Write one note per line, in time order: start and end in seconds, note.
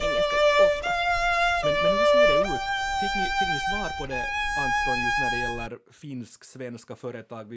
0.00 0.80 D5
0.82 1.62 F5
1.62 2.43 D5
2.44 4.06 G5
4.10 5.68 G#5